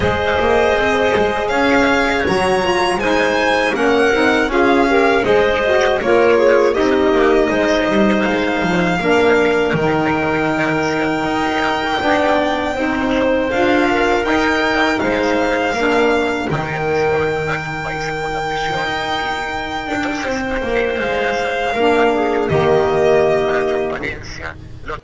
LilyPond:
<<
  \new Staff \with { instrumentName = "violin" } { \time 4/4 \tempo 4 = 80 dis''2 f''4 ais''4 | gis''4 fis''4 f''4 dis''4 | cis''4 dis''2 f''4~ | f''4 g''2.~ |
g''2 f''4 g''4 | f''2 g''2~ | g''1 | f''2 dis''2 | }
  \new Staff \with { instrumentName = "clarinet" } { \time 4/4 c''2 cis''2 | c''4 ais'4 gis'8 ais'8 c''4 | ais'8 gis'8 g'4 c''2 | ais'1 |
d''4 c''4. ais'4. | c''4 ais'2.~ | ais'2. c''4~ | c''4 ais'8 gis'8 g'2 | }
  \new Staff \with { instrumentName = "saxophone" } { \time 4/4 gis'2. fis'8 f'8 | dis'4 cis'8 dis'8 f'8 g'8 gis'8 fis'8 | f'4 dis'2. | d'4 dis'2. |
d'4 dis'4 f'4 dis'4~ | dis'4 d'4 dis'2~ | dis'1~ | dis'4 d'4 ais2 | }
  \new Staff \with { instrumentName = "double bass" } { \time 4/4 gis8 ais8 c'8 gis8 cis'4 fis4 | gis4 ais8 c'8 cis'4 gis4 | ais4 c'8 ais8 gis8 g8 gis8 f8 | ais4 dis2 dis'4 |
b4 c'4 d'4 dis'4 | gis4 ais4 dis2~ | dis4 dis'4. d'8 c'8 ais8 | gis4 ais4 dis2 | }
>>